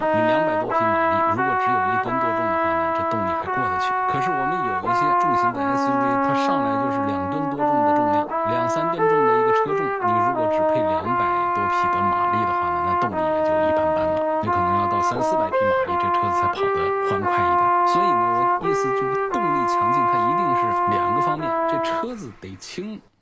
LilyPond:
\new Staff \with { instrumentName = "trombone" } { \time 4/4 \tempo 4 = 87 dis'4 e'4 fis'4 e'4~ | e'4 fis'2 f'4 | cis'2. d'4 | e'4 a'4 g'8 f'8 dis'4 |
f'2. dis'4~ | dis'4 f'4 dis'8 c''8 f'4 | g'4 f'2 g'4 | f'2. e'4 | }